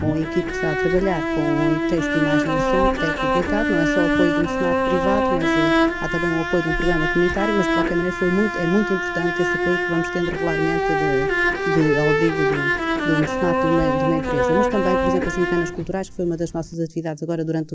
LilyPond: \new Staff \with { instrumentName = "cello" } { \time 4/4 \tempo 4 = 122 d'8 e'8 fis'4 e'2 | d'4 c'4 d'8 c'8 d'4~ | d'4 c'2 e'4 | f'2. e'4 |
f'1~ | f'4 g'2 f'8 g'8 | a'4 g'8 f'8 e'8 d'8 c'4~ | c'4 b4 c'4 f'4 | }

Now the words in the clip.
com a equipe que está a trabalhar, com texto, imagem e som, é complicado. Não é só o apoio de um Senado privado, mas uh, há também o apoio de um programa comunitário, mas de qualquer maneira foi muito, é muito importante esse apoio que vamos tendo regularmente de, de, ao abrigo do, do mecenato de uma, de uma empresa. Mas também, por exemplo, as gincanas culturais, que foi uma das nossas atividades agora durante